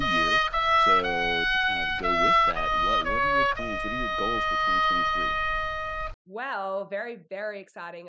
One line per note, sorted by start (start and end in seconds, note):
0.00 0.50 D#5
0.52 1.03 E5
1.03 2.02 F#5
2.02 2.53 E5
2.55 3.04 D#5
3.04 3.55 C#5
3.55 6.09 D#5